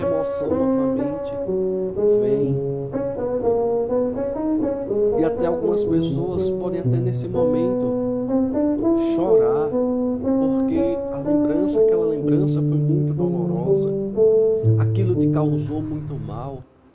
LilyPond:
\new Staff \with { instrumentName = "tuba" } { \time 4/4 \tempo 4 = 123 cis'4 c'4 cis'4 fis4 | gis4 cis4 cis'8 b8 ais4 | b8 cis'8 dis'8 cis'8 gis8 ais8 b8 gis8 | e8 cis8 fis4 b,4 b4~ |
b4 c'8 d'8 e'4 a4 | b4 c'4 cis'4 d'4 | a4 d2 f4 | g4 a4 a,4 d4 | }